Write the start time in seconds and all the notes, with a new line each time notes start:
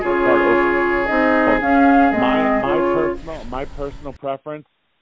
0.00 C#3 F4 G#4 C#5
1.06 C4 D#4 D#5
1.60 C#4 F5
2.11 G#3 C4 D#5
2.63 C#3 F4 C#5